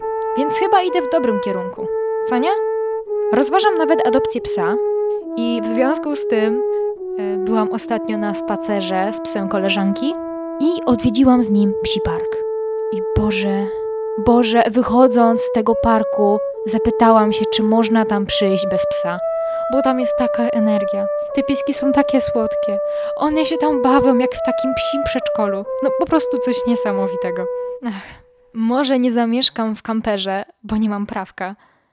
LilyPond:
\new Staff \with { instrumentName = "horn" } { \time 4/4 \tempo 4 = 69 a'4 b'4 a'4. gis'8 | a'4 gis'4 e'4 gis'4 | fis'4 e'2.~ | e'4 a'2.~ |
a'4 b'4 cis''4 a'4~ | a'4 d''4 e''4 d''4~ | d''8 cis''8 d''4.~ d''16 c''16 b'4 | e''4 d''8 c''8 b'2 | }